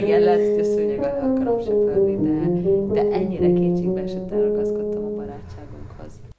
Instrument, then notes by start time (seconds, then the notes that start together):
tuba
0.00 G#3
0.98 C#4
1.22 C4
1.46 A#3
1.66 G#3
1.93 G3
2.18 D#3
2.40 F3
2.64 G3
2.89 G#3
3.13 F#3
3.39 F3
3.84 F#3
4.31 G#3